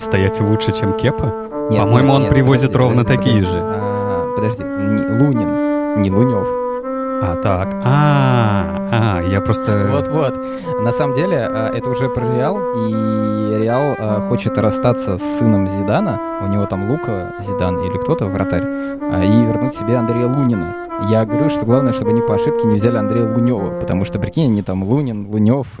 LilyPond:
\new Staff \with { instrumentName = "bassoon" } { \time 4/4 \tempo 4 = 79 a2 d2 | g8 a8 b4 cis'4 d'4 | b4 c'4 g2 | c'2 b4 c'8 b8 |
a8 b8 c'4 g'8 g8 c'4 | d'4 e'4 f'4 b4 | cis'4 d'4 e'4 f'8 e'8 | d'8 c'8 ais4 c'4 f4 | }